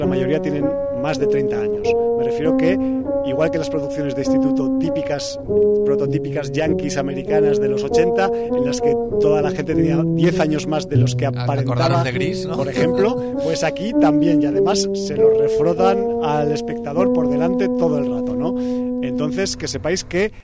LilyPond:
\new Staff \with { instrumentName = "tuba" } { \time 4/4 \tempo 4 = 99 fis4 cis'4 gis4 ais4 | c'4 cis'2 c'4 | cis'4 gis4 cis4 fis4 | gis4 ais4 b8 ais8 gis8 fis8 |
e4 fis4 b,2 | fis4 b4 cis'4 d'4 | g4 a4 ais2 | b1 | }